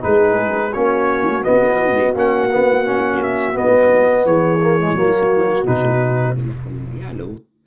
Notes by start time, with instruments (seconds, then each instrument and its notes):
0.00 tuba G#3, trombone D#4, horn G#4, trumpet B4
0.70 tuba A#3, trombone C#4, horn F#4, trumpet C#5
1.43 trombone B3, tuba B3, trumpet D#5
2.14 tuba A#3, trombone C#4, trumpet F#5
2.50 trombone B3
2.85 trombone C#4
3.22 trumpet E5
3.53 trombone B3, tuba B3, trumpet D#5
4.25 tuba E3, horn G#4, trumpet C#5
4.62 trombone A#3
4.79 trombone G#3
4.94 tuba F#3, trombone A#3, horn F#4
5.65 tuba B2, trombone D#4, trumpet B4